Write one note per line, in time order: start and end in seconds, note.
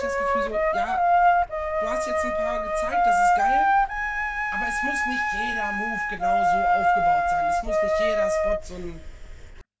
0.00 0.48 C#5
0.51 0.73 D#5
0.73 0.85 F5
0.85 0.96 F#5
0.96 1.45 F5
1.49 2.91 D#5
2.91 3.38 F5
3.38 3.86 G5
3.88 6.18 G#5
6.19 7.64 F5
7.65 8.61 D#5